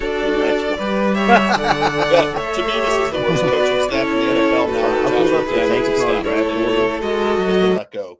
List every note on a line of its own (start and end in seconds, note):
0.00 0.78 D4
0.00 0.76 F#4
0.00 0.77 A4
0.00 1.14 D5
0.77 1.55 G3
0.77 1.56 G4
0.77 1.15 B4
1.14 1.54 C#5
1.14 1.53 E5
1.55 2.33 D3
1.55 2.72 A4
1.55 2.34 D5
1.55 2.35 F#5
2.34 3.12 A3
2.34 3.11 C#5
2.34 3.13 E5
2.72 3.11 G4
3.11 3.88 B3
3.11 3.89 F#4
3.11 3.89 B4
3.11 3.91 D5
3.88 4.66 C#4
3.88 4.66 E4
3.88 5.45 A4
3.88 4.65 C#5
4.65 5.46 D#4
4.65 5.44 F#4
4.65 6.21 B4
5.45 6.24 E4
5.45 7.01 E4
5.45 6.23 G#4
6.23 7.02 A3
6.23 7.78 A4
6.23 7.01 C#5
7.01 7.37 G#3
7.01 7.78 F#4
7.01 7.78 D#5
7.37 7.76 F#3